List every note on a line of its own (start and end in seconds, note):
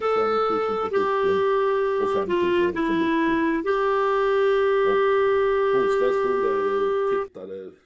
0.00 0.91 A4
0.91 2.27 G4
2.27 2.72 F4
2.73 3.63 E4
3.63 7.27 G4